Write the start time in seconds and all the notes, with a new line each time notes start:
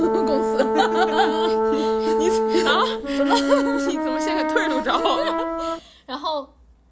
0.00 A3
3.01 C#4
3.93 D#4
4.86 E4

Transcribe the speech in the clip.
公司。你啊，怎么？你怎么先给退路找好了？然后，